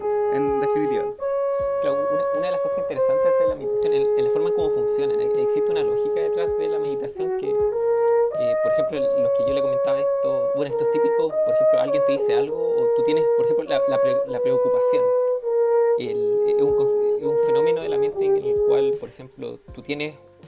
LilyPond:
\new Staff \with { instrumentName = "horn" } { \time 4/4 \tempo 4 = 101 gis'2 cis''2~ | cis''4 c''4 gis'2~ | gis'1 | fis'8 gis'8 ais'4 dis''4 cis''4~ |
cis''2 ais'4 dis''4 | cis''8 gis'8 ais'2 cis''4 | b'2 ais'4 gis'4~ | gis'4 ais'4 gis'8 g'8 gis'4 | }